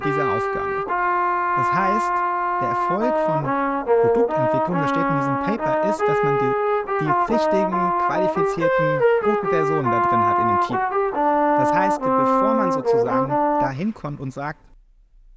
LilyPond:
\new Staff \with { instrumentName = "trombone" } { \time 4/4 \tempo 4 = 140 g'2 f'2~ | f'2. dis'4 | cis'4 ais4 dis'4 cis'4~ | cis'4 dis'4 gis'2 |
g'8 f'8 dis'4 f'4 dis'8 g'8 | c''4 ais'8 gis'8 g'4 f'4~ | f'4 fis'8 g'8 d'2 | c'2 ais8 c'8 d'4 | }